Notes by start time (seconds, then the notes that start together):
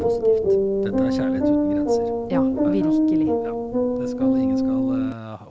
0.00 A#3
0.20 A3
0.44 G3
0.92 C4
1.40 D4
1.85 A#3
2.30 C4
2.56 D4
2.80 D#4
3.27 A#3
3.72 B3
4.19 C4